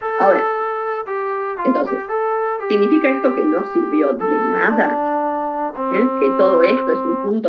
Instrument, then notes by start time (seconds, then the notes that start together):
trombone
0.01 A4
1.06 G4
1.57 F4
1.86 G4
2.09 A4
2.59 G4
4.20 A4
4.69 D4
5.76 C4